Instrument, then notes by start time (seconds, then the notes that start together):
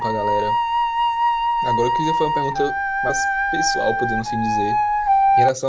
flute
0.00 A#5
2.54 G5
4.24 G#5
5.07 G5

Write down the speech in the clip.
para a galera. Agora eu queria fazer uma pergunta mais pessoal, podendo assim dizer, em relação